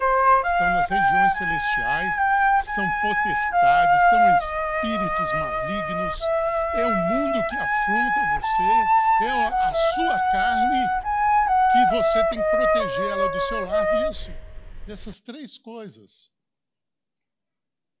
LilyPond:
\new Staff \with { instrumentName = "flute" } { \time 4/4 \tempo 4 = 136 c''4 f''4 g''4 gis''4~ | gis''4 g''4 gis''2 | f''2 dis''2~ | dis''2 e''2~ |
e''4 gis''2 a''4~ | a''4 gis''8 fis''8 e''8 fis''4.~ | fis''4 gis''4 fis''4 e''4 | dis''4 cis''2 dis''4 | }